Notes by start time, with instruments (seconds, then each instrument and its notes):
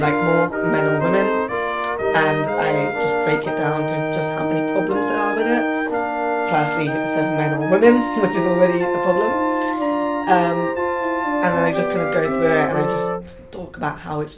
0.00 tuba D4, trombone F4, horn A#4, trumpet F5
0.49 tuba D#4, trombone D#4, horn G4, trumpet A#4
0.75 tuba D4
0.99 tuba C4, horn A4, trumpet C5
1.48 tuba A#3, trombone F4, horn A#4, trumpet D5
1.97 tuba G3, trombone D#4, trumpet D#5
2.47 tuba G#3, horn C5, trumpet F5
2.93 tuba A#3, trombone D4, horn A#4
3.42 tuba D#3, trombone D#4, trumpet G5
4.40 tuba D#4
4.88 tuba D4, trombone F4, trumpet G#5
5.35 trombone D#4, tuba D#4, trumpet G5
5.89 tuba A#3, trombone D4, trumpet F5
6.84 tuba D#4, trombone D#4, trumpet G5
7.60 trumpet G#5
7.81 tuba D4, trombone F4, trumpet A#5
8.32 tuba E4, trombone G4, horn C5
8.79 tuba F4, trombone F4, trumpet A5
9.31 tuba D#4
9.77 tuba D4, horn D5, trumpet A#5
10.26 tuba E4, trombone G4, horn C5
10.75 trombone F4, tuba F4, trumpet A5
11.00 tuba E4
11.23 tuba D4, horn D5
11.52 tuba C4
11.71 tuba B3, trombone G4, trumpet G5
11.96 trumpet F5
12.23 tuba C4, horn C5, trumpet E5
12.71 tuba F3, trombone A4, trumpet D5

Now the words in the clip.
like more, men or women? And I just break it down to just how many problems there are with it firstly it says men or women, which is already a problem. Um, and then I just kind of go through it and I just talk about how it's